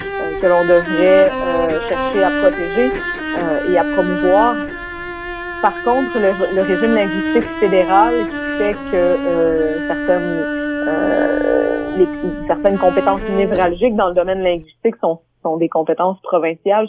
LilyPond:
\new Staff \with { instrumentName = "cello" } { \time 4/4 \tempo 4 = 141 g'4 f'4 dis'8 d'8 c'4 | ais8 c'8 d'4 g'4 f'8 dis'8 | d'2. f'4~ | f'2.~ f'8 d'8~ |
d'8 dis'4 e'2 d'8~ | d'8 cis'2 d'4.~ | d'1~ | d'2 cis'4 a4 | }